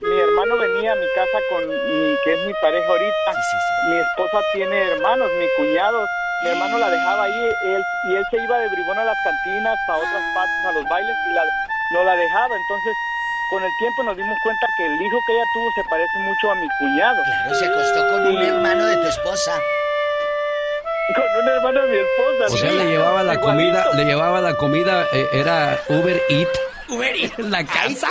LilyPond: \new Staff \with { instrumentName = "clarinet" } { \time 4/4 \tempo 4 = 72 gis'8 ais'8 c''4 cis''4 dis''4 | f''4 dis''8 cis''8 c''4 f''4~ | f''2 g''2 | gis''4 g''4 a''4 ais''4~ |
ais''4 a''4 ais''4 a''4 | g''4 f''4 e''4 d''4~ | d''4 e''4 c''4 d''4 | e''4 d''2 c''4 | }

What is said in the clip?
mi hermano venía a mi casa con mi, que es mi pareja ahorita, mi esposa tiene hermanos, mi cuñados, mi hermano la dejaba ahí él, y él se iba de bribón a las cantinas, a otras partes, a los bailes, y la, no la dejaba. Entonces, con el tiempo nos dimos cuenta que el hijo que ella tuvo se parece mucho a mi cuñado. Claro, se acostó con un hermano de tu esposa. Con un hermano de mi esposa. O sea, le llevaba la Igualito. comida, le llevaba la comida, eh, era Uber Eat. Uber Eat. En la casa.